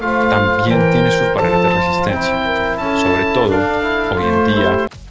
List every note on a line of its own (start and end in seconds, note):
0.00 0.67 A3
0.00 0.70 F4
0.00 2.44 C5
0.00 0.69 F5
0.67 1.37 E3
0.67 1.38 A#4
0.67 1.37 G5
1.37 2.07 F3
1.37 1.73 A4
1.37 2.07 A5
1.75 2.10 F4
2.07 2.77 C4
2.07 3.49 E4
2.07 2.77 G5
2.44 2.79 A#4
2.77 3.47 C#4
2.77 4.55 A4
2.77 3.47 A5
3.48 4.18 D4
3.48 3.82 D4
3.48 4.20 F5
3.82 4.16 E4
4.16 4.87 A3
4.16 4.51 F4
4.16 4.87 C5
4.55 4.87 E4
4.55 4.87 G4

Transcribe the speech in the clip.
también tiene sus barreras de resistencia, sobre todo hoy en día